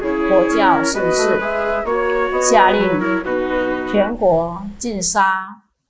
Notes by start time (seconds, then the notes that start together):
0.00 C#3 E4 G#4 C#5
0.48 C#4
0.73 A#4
0.93 B3 F#4 B4 D#5
1.17 A3
1.38 G#3 G#4 E5
1.84 A#3 F#4 C#5
2.31 B3 D#5
2.56 B4
2.77 F#3 C#5
3.00 E4 A#4
3.24 B2 D#4 F#4 B4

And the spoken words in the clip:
佛教盛世，下令全国禁杀